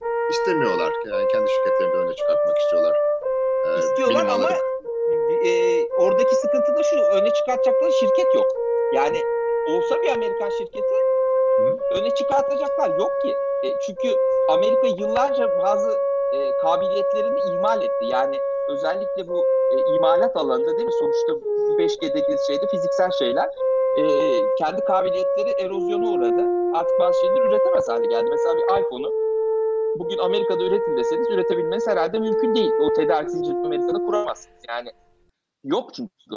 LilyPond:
\new Staff \with { instrumentName = "horn" } { \time 4/4 \tempo 4 = 56 ais'4 c''4 d''4 c''4~ | c''8 ais'4 c''8 d''4 c''4 | ais'2 c''4 cis''4~ | cis''4 c''4 cis''2~ |
cis''2 c''4 ais'4 | gis'8 cis''4. c''4 cis''4 | f'4 c''4 ais'4 a'4 | ais'2 a'4 f'4 | }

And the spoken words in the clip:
istemiyorlar. Yani kendi şirketlerini de öne çıkartmak istiyorlar. İstiyorlar ama e, oradaki sıkıntı da şu öne çıkartacakları şirket yok. Yani olsa bir Amerikan şirketi Hı. öne çıkartacaklar yok ki. E, çünkü Amerika yıllarca bazı e, kabiliyetlerini ihmal etti. Yani özellikle bu e, imalat alanında değil mi? Sonuçta bu 5G dediğiniz şeyde fiziksel şeyler e, kendi kabiliyetleri erozyona uğradı. Artık bazı şeyler üretemez hale geldi. Mesela bir iPhone'u bugün Amerika'da üretin deseniz üretebilmeniz herhalde mümkün değil. O tedarik zincirini Amerika'da kuramazsınız. Yani yok çünkü